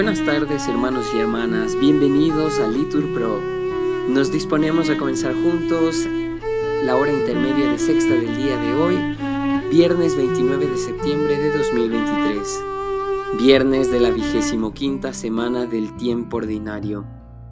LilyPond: \new Staff \with { instrumentName = "viola" } { \time 4/4 \tempo 4 = 131 dis'4 cis'4 gis'4 fis'4~ | fis'4 gis'4 fis'2~ | fis'2 dis'4 e'4~ | e'2 a'2 |
d'4 e'4 d'2 | cis'4 fis'2. | a'2 d'4 g'4~ | g'2 fis'4 d'4 | }